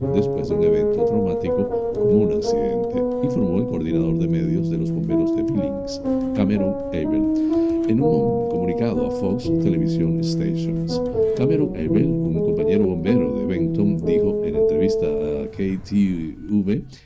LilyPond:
\new Staff \with { instrumentName = "tuba" } { \time 4/4 \tempo 4 = 124 cis4 gis4 ais4 b8 ais8 | gis4 ais4 b2 | e2~ e8 e'4 cis'8~ | cis'8 c'4 cis'4 dis'4 e'8~ |
e'8 ais2 b4 e8~ | e2~ e8 b8 a8 gis8 | fis8 e4 gis8 a8 fis8 b4 | e4 gis4 a2 | }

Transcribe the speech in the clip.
después de un evento traumático como un accidente, informó el coordinador de medios de los bomberos de Billings, Cameron Abel, en un comunicado a Fox Television Stations. Cameron Abel, un compañero bombero de Benton, dijo en entrevista a KTV